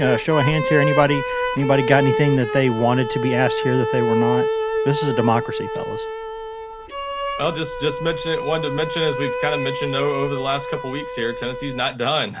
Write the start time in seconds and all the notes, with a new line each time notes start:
0.00 A4
0.29 B4
0.52 C5
1.05 B4
1.60 A4
2.41 G#4
2.63 A4
6.90 C#5
7.44 B4